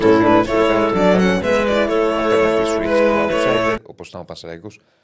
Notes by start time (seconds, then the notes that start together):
0.00 A2 C#4 E4 A4
0.21 D4 B4
0.46 A3 E4 A4 C#5
0.68 G#3
0.94 F#3 D4 D5
1.18 C#4 F#5
1.41 G#3 B3 B4 E5
1.66 E4 D5
1.88 A3 A4 C#5
2.81 G#3 B4
3.30 A3 C#5
3.55 A4